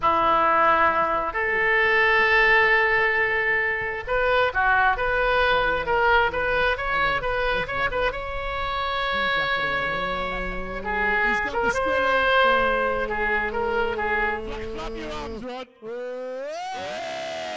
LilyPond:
\new Staff \with { instrumentName = "oboe" } { \time 4/4 \tempo 4 = 133 e'2. a'4~ | a'1~ | a'4 b'4 fis'4 b'4~ | b'4 ais'4 b'4 cis''4 |
b'4 cis''8 b'8 cis''2~ | cis''1 | gis'4. ais'8 c''2~ | c''4 gis'4 ais'4 gis'4 | }